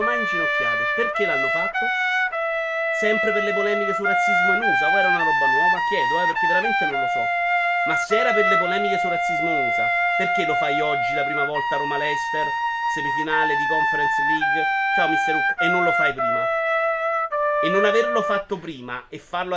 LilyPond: \new Staff \with { instrumentName = "trumpet" } { \time 4/4 \tempo 4 = 104 d''2 e''4 fis''4 | e''2. f''4 | g''4 a''4 ais''4 a''8 g''8 | f''2 e''4 f''4~ |
f''1 | ais''2. a''4~ | a''4 g''2 f''4 | e''2 d''2 | }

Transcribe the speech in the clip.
mai inginocchiati. Perché l'hanno fatto? Sempre per le polemiche sul razzismo in USA o era una roba nuova? Chiedo, eh, perché veramente non lo so. Ma se era per le polemiche sul razzismo in USA, perché lo fai oggi la prima volta a Roma-Leicester, semifinale di Conference League? Ciao Mr. Hook, e non lo fai prima? E non averlo fatto prima e farlo